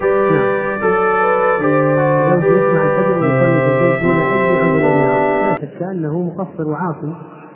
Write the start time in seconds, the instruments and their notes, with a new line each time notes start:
0.00 tuba G3, trombone G4, horn B4, trumpet D5
0.80 tuba F#3, horn A4, trombone A4
1.20 horn B4
1.58 tuba D3, trombone G4, horn C5
1.97 trombone F#4
2.40 tuba G3, trombone G4, horn B4
3.20 tuba C3, horn C5, trumpet E5
4.01 tuba C4, trombone C4, horn G4
4.79 tuba B3, trombone D4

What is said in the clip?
نعم. زوجي يسمع الفجر ويصلي في البيت دون أي عذر يمنعه. لا شك أنه مقصر وعاصي